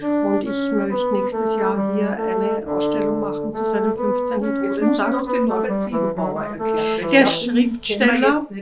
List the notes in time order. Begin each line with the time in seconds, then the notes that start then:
0.00 D4
0.44 C#4
0.89 B3
1.31 A3
1.75 G3
2.16 A3
2.65 D3
3.52 A3
3.95 B3
4.39 C#4
4.79 D4
5.00 C#4
5.25 B3
5.47 A3
5.67 G3
5.91 E3
6.16 F#3
6.33 G#3
6.58 A3
7.00 E3